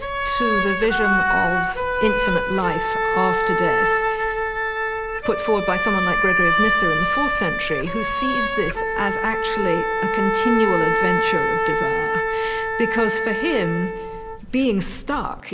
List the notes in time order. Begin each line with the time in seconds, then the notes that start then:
0.00 C#5
0.89 F#4
1.75 B4
2.62 A4
5.22 D5
7.85 C#5
8.74 A4